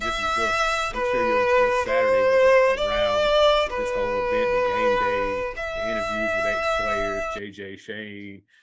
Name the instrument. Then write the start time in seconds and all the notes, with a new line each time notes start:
violin
0.00 E5
0.93 B4
1.86 C5
2.77 D5
3.69 B4
5.56 E5